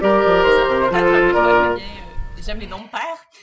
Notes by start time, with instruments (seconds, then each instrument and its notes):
0.00 bassoon G3, clarinet G4, oboe A#4, flute D5
0.25 bassoon F3
0.42 bassoon D#3, flute C5
0.67 bassoon C3
0.90 bassoon F3, clarinet F4, oboe A4
1.32 bassoon A#2, oboe A#4, flute D5